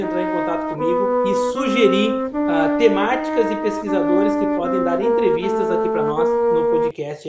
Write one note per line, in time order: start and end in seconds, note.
0.00 0.77 D#4
0.77 1.53 B3
1.53 2.30 C4
2.32 3.09 D4
3.10 3.85 D#4
3.85 4.62 D4
4.62 5.00 C4
5.00 5.39 A#3
5.41 6.14 A3
6.14 6.91 A#3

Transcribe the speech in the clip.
entrar em contato comigo e sugerir uh, temáticas e pesquisadores que podem dar entrevistas aqui para nós no podcast